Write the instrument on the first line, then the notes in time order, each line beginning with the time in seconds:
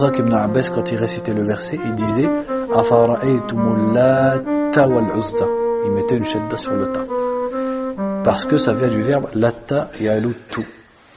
bassoon
0.00 C4
0.43 F3
1.75 F4
1.98 E4
2.21 D4
2.47 C4
2.67 A#3
3.11 G#3
3.54 G3
3.99 C4
4.43 D4
4.87 D#4
5.31 A#3
6.18 D#4
6.63 C4
7.07 B3
7.50 C4
7.96 G3
8.40 C4